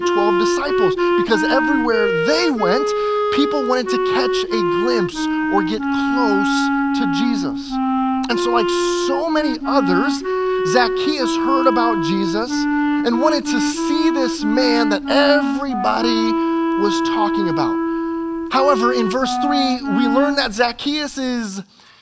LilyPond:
\new Staff \with { instrumentName = "clarinet" } { \time 4/4 \tempo 4 = 94 f'4 fis'8 f'8 dis'4 ais'4 | gis'2 fis'4 f'4 | dis'4 cis'2. | c'4 f'4. dis'8 cis'4 |
fis'4. e'2 d'8~ | d'8 e'8 d'8 e'4 d'4 cis'8~ | cis'8 b8 e'2.~ | e'4 fis'4 b4 cis'4 | }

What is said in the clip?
12 disciples because everywhere they went, people wanted to catch a glimpse or get close to Jesus. And so, like so many others, Zacchaeus heard about Jesus and wanted to see this man that everybody was talking about. However, in verse 3, we learn that Zacchaeus is